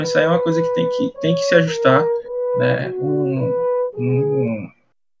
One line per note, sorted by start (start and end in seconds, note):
0.00 1.11 B4
1.14 1.66 C#5
1.66 2.22 A#4
2.24 2.80 B4
2.82 3.36 F#4
3.36 3.91 B4
3.93 4.48 G#4